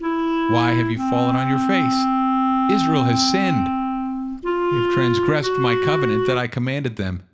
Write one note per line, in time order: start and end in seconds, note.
0.00 0.94 E4
0.94 4.39 C4
4.43 5.40 F4
5.40 6.38 F#4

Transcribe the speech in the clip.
Why have you fallen on your face? Israel has sinned. They have transgressed my covenant that I commanded them.